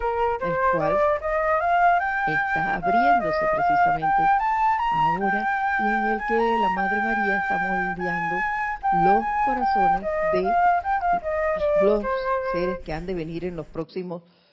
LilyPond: \new Staff \with { instrumentName = "flute" } { \time 4/4 \tempo 4 = 150 ais'4 c''4 d''4 dis''4 | f''4 g''2 f''4 | dis''4 f''4 g''4 a''4 | ais''4 g''2~ g''8 gis''8 |
ais''4 g''2. | gis''2 g''4 gis''4 | g''4 dis''4 f''4 g''8 f''8 | dis''4 d''4 c''2 | }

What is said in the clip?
el cual está abriéndose precisamente ahora y en el que la Madre María está moldeando los corazones de los seres que han de venir en los próximos